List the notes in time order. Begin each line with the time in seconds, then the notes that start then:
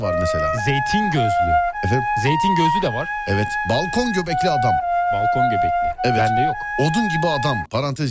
0.00 D#5
0.57 G#5
1.14 F5
1.72 G#5
2.26 A#5
2.84 G#5
4.27 F#5
4.81 F5
5.96 F#5
6.52 G#5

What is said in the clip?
var mesela. Zeytin gözlü. Efendim Zeytin gözlü de var. evet balkon göbekli adam. Balkon göbekli. Evet. Bende yok. Odun gibi adam parantez